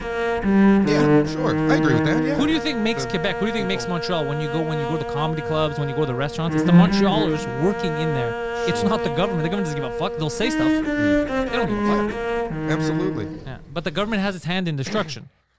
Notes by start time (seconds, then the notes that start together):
0.00 A#3
0.43 G3
0.84 D3
1.25 D#3
2.51 A#3
6.47 D#3
6.65 F3
6.88 G3
7.09 D#3
7.29 A#3
10.41 D#4
10.85 D4
11.27 C4
11.47 A#3
11.68 G#3
12.10 A#3
12.50 D#3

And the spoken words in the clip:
Yeah, sure, I agree with that. Yeah, Who do you think makes The Quebec? Who do you think makes Montreal? When you go when you go to the comedy clubs, when you go to the restaurants, it's the Montrealers working in there. It's not the government. The government doesn't give a fuck. They'll say stuff. They don't give a fuck. Mm. Yeah, absolutely. Yeah, but the government has its hand in destruction.